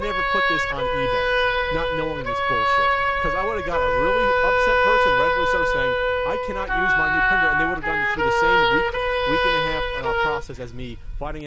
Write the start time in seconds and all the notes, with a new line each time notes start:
0.00 C#5
0.77 B4
2.25 C#5
3.72 B4
6.67 F#4
7.82 G#4
8.18 A#4
8.92 B4
10.03 A#4